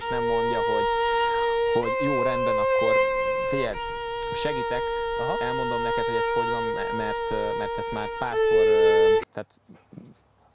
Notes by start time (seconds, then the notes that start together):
0.00 A#4
1.83 C5
3.73 A#4
8.30 A4